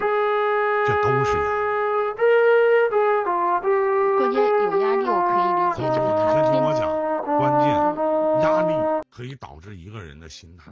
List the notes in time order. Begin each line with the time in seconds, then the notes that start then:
0.00 G#4
2.18 A#4
2.90 G#4
3.25 F4
3.63 G4
4.34 G#4
4.71 G4
5.05 F4
5.78 D#4
7.26 D4
7.95 D#4